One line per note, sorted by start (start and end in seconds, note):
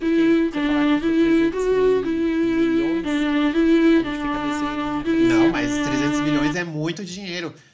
0.01 0.52 E4
0.53 1.01 D4
1.01 1.51 E4
1.52 2.03 F#4
2.04 3.04 E4
3.04 3.53 D4
3.53 4.03 E4
4.03 5.04 D4
5.04 5.53 E4
5.53 6.54 D4